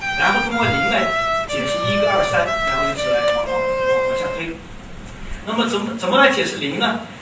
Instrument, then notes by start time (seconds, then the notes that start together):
violin
0.00 G5
0.51 F5
0.96 E5
1.48 D5
2.46 E5
2.96 D5
3.46 C5